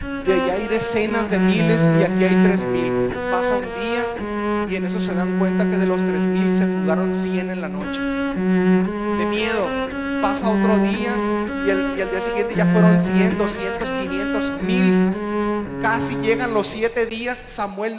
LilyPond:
\new Staff \with { instrumentName = "cello" } { \time 4/4 \tempo 4 = 115 cis'8 c'8 ais4 gis8 fis8 e4 | fis4 b,4 b4 ais4 | gis4 fis2.~ | fis2. cis'4 |
fis4 gis4 ais8 c'8 cis'4 | g4 gis4 cis'4 ais4 | f4 fis8 gis8 ais8 c'8 cis'4 | fis4 gis4 cis2 | }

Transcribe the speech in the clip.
De allá hay decenas de miles y aquí hay tres mil. Pasa un día y en eso se dan cuenta que de los tres mil se fugaron cien en la noche. De miedo. Pasa otro día y el, y el día siguiente ya fueron cien, doscientos, quinientos, mil. Casi llegan los siete días. Samuel